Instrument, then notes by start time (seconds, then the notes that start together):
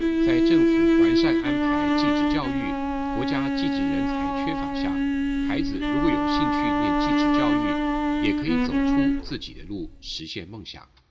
viola
0.00 E4
1.43 D4
2.42 C#4
5.80 D4
8.47 B3
8.70 C#4